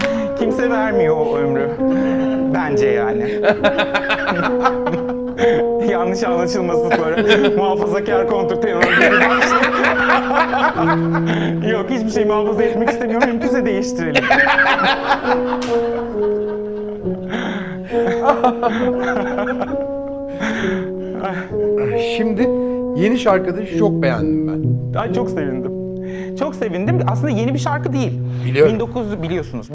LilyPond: \new Staff \with { instrumentName = "tuba" } { \time 4/4 \tempo 4 = 67 cis'8 c'8 ais4 c'4 gis4 | cis'4 b4 ais4 b8 ais8 | gis4 ais4 b2 | e4 fis8 gis8 ais4 b4 |
cis'4 b8 ais8 gis4 fis4 | ais4 b4 cis'4 fis4 | gis8 ais8 b4 fis8 e8 dis8 b,8 | fis2 b,2 | }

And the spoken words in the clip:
kimse vermiyor o ömrü. Bence yani. Yanlış anlaşılmasın sonra. Muhafazakar kontrtenor gibi başlıyor. Yok hiçbir şey muhafaza etmek istemiyorum. Mümkünse değiştirelim. Şimdi yeni şarkıda çok beğendim ben. Ay çok sevindim. Çok sevindim. Aslında yeni bir şarkı değil. Biliyorum. 1900 biliyorsunuz.